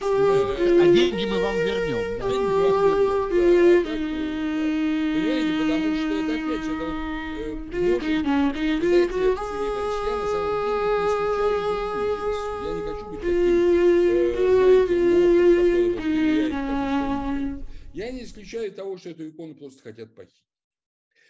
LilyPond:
\new Staff \with { instrumentName = "viola" } { \time 4/4 \tempo 4 = 109 g'4 f'4 ais'2 | g'2 f'4 dis'4~ | dis'1~ | dis'2 f'8 dis'8 cis'8 dis'8 |
f'8 fis'8 gis'2.~ | gis'1 | f'2 fis'4 f'4~ | f'4 dis'4 cis'2 | }